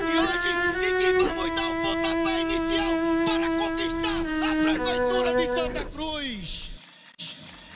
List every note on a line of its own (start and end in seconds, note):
0.00 0.25 E4
0.26 0.73 F4
0.73 1.23 F#4
1.27 4.25 E4
4.25 4.75 D#4
4.77 5.77 B3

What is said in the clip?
de hoje e que vamos dar o pontapé inicial para conquistar a Prefeitura de Santa Cruz.